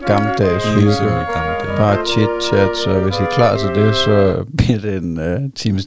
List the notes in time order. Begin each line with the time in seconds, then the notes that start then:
0.00 C#4 F4 C#5 F5
0.23 F#4
0.40 G#3 G#4 C5 D#5
0.82 C#4 C#5 F5
1.03 C4
1.27 A#3 A#4
1.45 G#3
1.64 G3 D#5
1.85 A3 F4 C5
2.04 A#3 A#4 D5
2.89 G4
3.08 B3 G#4 D5 F5
3.49 C4 G4 C5 E5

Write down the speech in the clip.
Gammeldags Ligesom hygge. i gamle dage. Bare chit-chat, så hvis I er klar til det, så bliver det en uh, times